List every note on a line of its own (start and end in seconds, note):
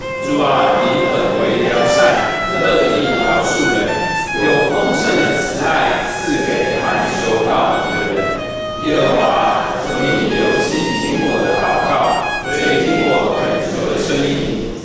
0.01 1.71 C5
1.71 2.14 D5
2.16 3.02 E5
3.02 3.43 F5
3.43 3.86 F#5
3.87 4.27 A5
4.27 4.69 G#5
4.70 5.55 F#5
5.58 7.69 G#5
7.69 8.12 F#5
8.16 8.37 E5
8.37 9.84 D#5
9.84 10.27 F#5
10.29 10.70 G#5
10.70 11.13 A#5
11.14 11.99 G#5
12.03 12.22 A#5
12.22 12.43 G#5
12.43 12.86 F#5
12.86 13.29 F5
13.30 13.73 D#5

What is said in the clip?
主啊，你本为良善，乐意饶恕人，有丰盛的慈爱赐给凡求告你的人。耶和华，你留心听我的祷告，垂听我恳求的声音。